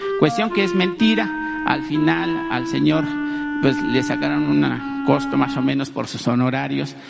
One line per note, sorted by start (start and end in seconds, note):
0.00 0.24 G4
0.24 0.48 A#3
0.48 0.96 F4
0.96 1.91 D#4
1.91 2.87 E4
2.87 4.75 D4
4.75 5.70 C#4